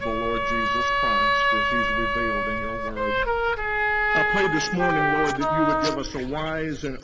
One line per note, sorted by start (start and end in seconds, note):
0.00 2.91 C#5
2.95 3.26 C5
3.26 3.56 A#4
3.56 4.78 G#4
4.78 5.38 G4
5.38 6.00 D#4